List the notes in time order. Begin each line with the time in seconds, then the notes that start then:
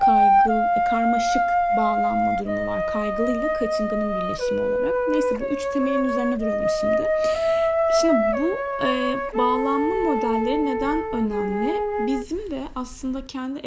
0.00 G5
0.47 F5
2.44 D#5
4.39 B4
5.39 C#5
6.38 D#5
7.34 E5
8.32 C#5
9.32 A4
11.28 G#4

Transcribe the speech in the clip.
kaygı karmaşık bağlanma durumu var. Kaygılıyla kaçınganın birleşimi olarak. Neyse bu üç temelin üzerine duralım şimdi. Şimdi bu e, bağlanma modelleri neden önemli? Bizim de aslında kendi